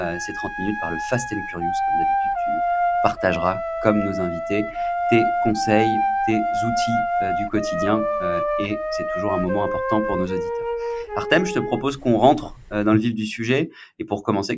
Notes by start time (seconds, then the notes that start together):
0.00 G#5
1.58 G5
2.34 F5
3.15 E5
4.73 F5
5.53 G5
6.31 F5
7.53 D#5
7.87 D5
8.68 D#5
9.47 C5
10.27 A#4
11.07 G#4